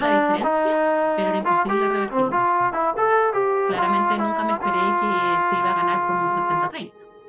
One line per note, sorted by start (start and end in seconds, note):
0.00 0.40 D4
0.43 1.45 D#4
1.45 1.66 F4
1.68 2.10 G4
2.10 2.31 C4
2.31 2.73 F4
2.73 2.94 E4
2.97 3.33 A4
3.33 3.75 G4
3.77 4.18 F4
4.18 4.60 E4
4.61 6.71 F4